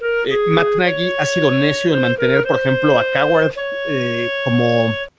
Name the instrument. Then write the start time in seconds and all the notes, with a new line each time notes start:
clarinet
0.00 A#4
0.28 G#4
0.84 C#5
1.91 C5
2.17 A#4
2.44 C5
3.56 C#5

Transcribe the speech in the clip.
Eh, Matt Nagy ha sido necio en mantener, por ejemplo, a Coward eh, como